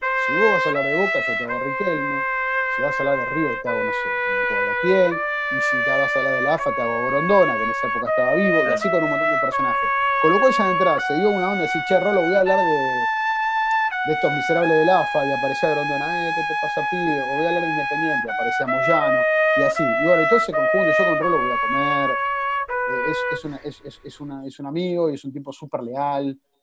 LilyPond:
\new Staff \with { instrumentName = "trumpet" } { \time 4/4 \tempo 4 = 82 c''4 e''4 c''2~ | c''4 b'2 d''4~ | d''4 cis''2 dis''4 | e''4 cis''2 fis''4~ |
fis''4 a''2 fis''4 | gis''1~ | gis''4 fis''8 e''8 dis''4 e''4 | dis''4 cis''2 b'4 | }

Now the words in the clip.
Si vos vas a hablar de Boca, yo te hago Riquelme, si vas a hablar de River, te hago, no sé, no me acuerdo a quién, y si te vas a hablar de la AFA, te hago Grondona, que en esa época estaba vivo, y así con un montón de personajes. Con lo cual ya de entrada se dio una onda de decir, che, Rolo, voy a hablar de, de estos miserables del AFA y aparecía Grondona, eh, ¿qué te pasa, pibe? O voy a hablar de Independiente, aparecía Moyano, y así. Y bueno, todo ese conjunto, yo con Rolo voy a comer, eh, es, es, es, un amigo y es un tipo súper leal.